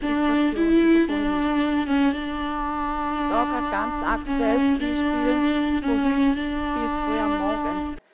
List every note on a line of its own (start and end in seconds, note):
0.02 0.55 D4
0.56 1.08 E4
1.08 1.86 D4
1.86 2.12 C#4
2.12 4.25 D4
4.26 4.79 C#4
4.80 5.82 D4
5.82 6.35 C#4
6.35 7.94 D4